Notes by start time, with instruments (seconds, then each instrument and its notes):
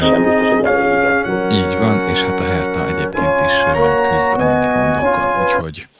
0.00 tuba C4, trombone D#4, horn G#4, trumpet D#5
0.62 tuba C#4, trombone C#4, trumpet F5
1.24 tuba F#3, horn A#4, trumpet F#5
3.12 tuba C#4, trombone F4, horn C#5, trumpet G#5
3.74 tuba A#3, trombone F#4, trumpet A#5
4.36 tuba B3, horn D#5, trumpet G#5
5.00 tuba C#4, trombone F4, horn C#5
5.35 horn B4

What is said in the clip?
És az sem biztos, hogy elég, igen. Így van, és hát a Herta egyébként is küzd anyagi gondokkal, úgyhogy...